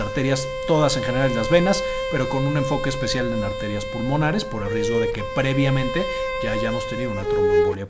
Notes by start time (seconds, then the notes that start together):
0.00 C5
4.64 A#4
5.18 C5
7.22 G#4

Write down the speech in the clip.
arterias, todas en general en las venas, pero con un enfoque especial en arterias pulmonares por el riesgo de que previamente ya hayamos tenido una tromboembolia